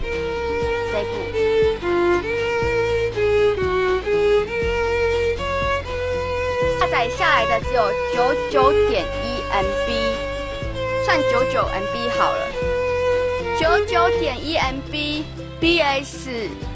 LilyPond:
\new Staff \with { instrumentName = "violin" } { \time 4/4 \tempo 4 = 134 ais'2. a'4 | f'4 ais'2 gis'4 | fis'4 gis'4 ais'2 | cis''4 b'2. |
cis''4 b'2 gis'4 | cis''1 | c''2 cis''2 | b'2 ais'8 gis'8 ais'4 | }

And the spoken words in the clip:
这一部 下载下来的只有九九点一 MB，算九九 MB 好了，九九点一 MB，BS